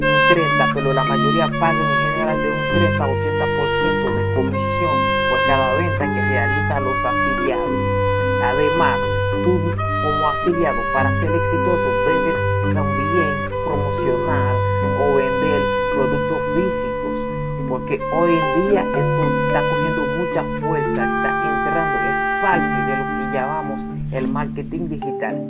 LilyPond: \new Staff \with { instrumentName = "oboe" } { \time 4/4 \tempo 4 = 80 c''8 cis''8 dis''4 cis''4 c''4 | ais'2 c''2 | gis'4 cis''4 b'2~ | b'4 dis''4 cis''4 b'4~ |
b'4 cis''4 b'2~ | b'1 | c''4 b'2~ b'8 a'8 | g'1 | }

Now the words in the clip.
un 30, pero la mayoría pagan en general de un 30 a 80% de comisión por cada venta que realiza los afiliados. Además, tú como afiliado para ser exitoso debes también promocionar o vender productos físicos porque hoy en día eso está cogiendo mucha fuerza, está entrando, es parte de lo que llamamos el marketing digital.